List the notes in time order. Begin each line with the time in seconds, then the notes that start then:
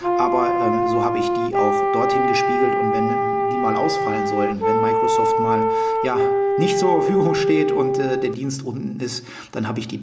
0.01 F4
1.50 G4
4.59 A4
6.09 G4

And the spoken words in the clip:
Aber ähm, so habe ich die auch dorthin gespiegelt. Und wenn die mal ausfallen sollten, wenn Microsoft mal ja nicht zur Verfügung steht und äh, der Dienst unten ist, dann habe ich die